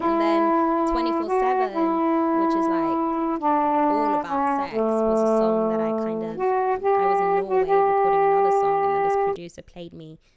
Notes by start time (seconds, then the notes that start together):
0.00 E4
1.25 F#4
1.70 E4
3.38 D4
4.25 C#4
4.68 A3
6.35 F#4
6.79 G4
7.45 F#4
7.65 G4